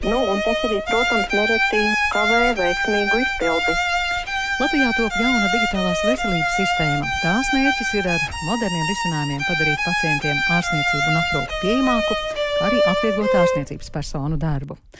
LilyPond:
\new Staff \with { instrumentName = "violin" } { \time 4/4 \tempo 4 = 141 dis''2 f''4 g''4 | gis''4 f''4 g''2 | f''2 g''2 | f''4. dis''4 f''4.~ |
f''8 g''2~ g''8 gis''8 ais''8~ | ais''2 g''4 gis''4 | g''4 f''2 dis''4~ | dis''4 d''2 c''4 | }